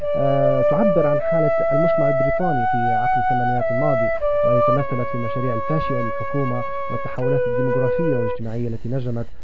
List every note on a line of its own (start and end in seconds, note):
0.00 1.19 D5
1.19 2.39 E5
2.39 3.58 F#5
3.58 4.18 E5
4.19 4.77 D5
4.77 7.17 C#5
7.19 8.39 B4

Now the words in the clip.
آه، تعبر عن حالة المجتمع البريطاني في عقد الثمانينات الماضي والتي تمثلت في مشاريع الفاشية للحكومة والتحولات الديمغرافية والاجتماعية التي نجمت